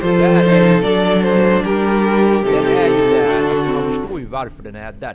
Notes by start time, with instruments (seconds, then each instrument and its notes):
0.00 cello F3, viola F4, violin A4 C5
0.44 viola D#4
0.82 cello F#3, viola D4, violin D5
1.22 violin C5
1.63 cello G3, violin G4 A#4
2.43 cello C3, viola D#4, violin A4
3.25 cello D3, viola D4, violin F#4
3.64 viola C4